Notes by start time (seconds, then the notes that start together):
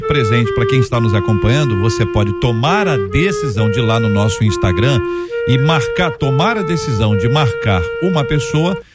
0.01 A4
0.43 G4
0.90 F4
2.66 G4
3.08 G#4
3.54 A#4
4.45 F4
5.28 A#4
6.19 A4
7.07 A#4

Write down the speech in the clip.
presente para quem está nos acompanhando, você pode tomar a decisão de ir lá no nosso Instagram e marcar, tomar a decisão de marcar uma pessoa,